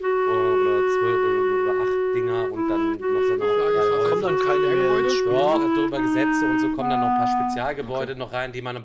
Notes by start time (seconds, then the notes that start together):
0.00 F#4
2.53 E4
2.99 F#4
3.38 G#4
4.24 F#4
5.48 E4
5.92 D#4
6.76 B3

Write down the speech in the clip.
Oder zwölf äh, oder acht Dinger und dann noch seine Die Frage ist, drei hast Häuser. Kommen dann keine mehr Gebäude? Doch, darüber Gesetze und so kommen dann noch ein paar Spezialgebäude noch rein, die man